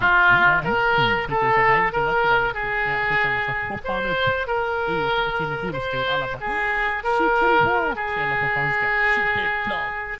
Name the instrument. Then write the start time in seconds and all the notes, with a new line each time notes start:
oboe
0.00 F4
0.64 A#4
1.29 A4
1.92 A#4
2.54 G#4
3.84 C5
4.47 A#4
5.72 C5
6.40 G#4
7.03 A#4
7.95 G#4